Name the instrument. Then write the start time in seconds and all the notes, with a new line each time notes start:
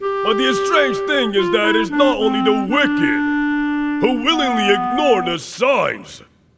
clarinet
0.00 G4
1.35 F4
1.60 E4
1.88 D4
2.17 C4
2.67 D4
4.28 B3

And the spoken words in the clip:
but the strange thing is that it is not only the wicked who willingly ignore the signs.